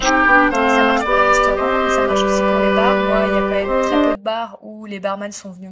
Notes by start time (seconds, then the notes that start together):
0.00 C4 D#4 G4 G5
0.26 B3 D4
0.50 A3 C4 C5 F5
1.00 B3 D5
1.06 G4 D5
1.56 C4 C5 D#5
2.08 G3 B4 D5
3.63 C4 C5 D#5
3.90 D4